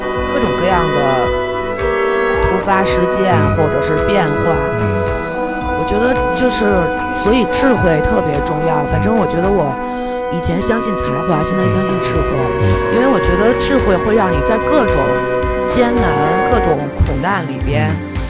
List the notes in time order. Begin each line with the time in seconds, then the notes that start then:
0.00 B2 F#4 B4 D#5
0.88 B3
1.30 E5
1.76 A#3 G4 C#5
2.64 B3 F#4 B4 D#5
3.51 E3 G#4 E5
5.30 B3 D#4 F#5
10.58 F#4 D#5
12.33 A#3 C#5
14.10 B3 B4 D#5
15.87 A#3 C#5 F#5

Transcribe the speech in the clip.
各种各样的突发事件嗯或者是变化。嗯我觉得就是，所以智慧特别重要。反正我觉得我以前相信才华，现在相信智慧，嗯因为我觉得智慧会让你在各种艰难、各种苦难里边，